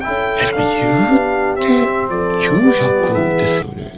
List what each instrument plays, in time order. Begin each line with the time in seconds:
0.00 trombone E4, horn A4, trumpet G5
0.07 tuba C#4
0.52 tuba D4, trombone D4, trumpet F5
1.06 tuba B3, horn G4
1.55 tuba C4, trombone C4, trumpet E5
2.09 tuba F3, horn A4, trumpet D5
2.61 tuba G3, trombone B3, horn G4
2.98 tuba F3
3.12 tuba E3, horn G#4, trumpet E5